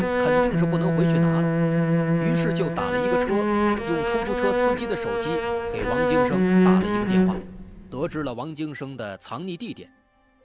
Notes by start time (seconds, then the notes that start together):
0.00 B3
0.52 E3
2.76 B3
3.29 G#3
3.77 A#3
4.27 B3
4.77 A#3
5.83 B3
6.30 F#3
6.82 G#3
7.06 F#3